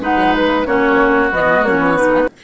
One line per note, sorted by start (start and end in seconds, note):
0.00 0.65 G#3
0.00 0.65 D#4
0.00 0.67 B4
0.00 0.33 F#5
0.33 0.65 B4
0.65 1.31 A#3
0.65 1.31 C#4
0.65 2.28 F#4
0.65 1.31 C#5
1.31 1.63 B3
1.31 1.64 B3
1.31 1.64 D#5
1.63 1.79 A#3
1.63 1.96 C#4
1.63 1.97 C#5
1.79 2.28 B3
1.96 2.28 D#4
1.96 2.28 B4